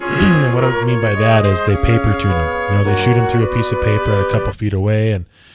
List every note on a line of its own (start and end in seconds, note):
0.00 0.27 C#4
0.00 1.13 F4
0.00 0.56 G#4
0.00 1.11 C#5
0.29 0.54 C4
0.54 1.11 A#3
0.54 0.86 A#4
0.86 1.42 C#5
1.12 1.69 G#3
1.12 2.85 G#4
1.12 1.68 D#5
1.42 1.71 C5
1.68 2.27 C#4
1.68 3.41 C#5
1.68 2.81 F5
2.27 2.83 B3
2.83 3.39 A#3
2.83 3.95 F#4
2.83 3.39 F#5
3.39 4.52 B3
3.39 4.52 B4
3.39 4.52 D5
3.95 4.52 G4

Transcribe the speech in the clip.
and what I mean by that is they paper tune them. You know, they Uh-huh. shoot them through a piece of paper at a couple feet away, and